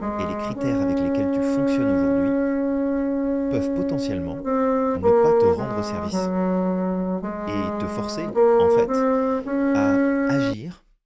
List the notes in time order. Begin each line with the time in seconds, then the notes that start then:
0.00 G#3
0.54 C#4
4.43 C4
5.02 A#3
5.56 G#3
6.11 F#3
7.21 G#3
8.33 A#3
8.86 C4
9.44 C#4